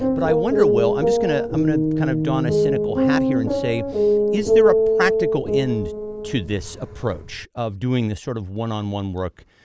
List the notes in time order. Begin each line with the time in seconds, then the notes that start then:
0.00 C4
0.25 A#3
0.50 G#3
1.00 A#3
1.51 D#3
2.47 G#3
2.94 C4
3.46 C#4
3.92 G#3
4.46 A3
5.46 G#3